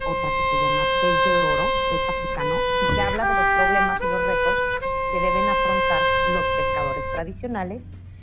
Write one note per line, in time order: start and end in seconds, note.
0.00 2.38 C5
2.38 3.18 B4
3.20 4.00 G4
4.00 4.80 B4
4.81 7.20 C5